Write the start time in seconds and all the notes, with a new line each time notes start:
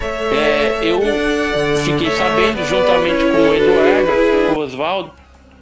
0.00 A3 A4 C#5 E5
1.00 D4 D5 F#5
1.54 D3
2.04 A3 C#5 E5
2.53 B3 B4 D5
2.81 G#4
2.91 F#4
3.06 C#4 E4 C#5
3.33 A4
3.55 D4 F#4 B4
3.81 G#4
3.96 F#4
4.05 E4 G#4
4.31 D4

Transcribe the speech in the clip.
é, eu fiquei sabendo, juntamente com o Eduardo, com o Oswaldo,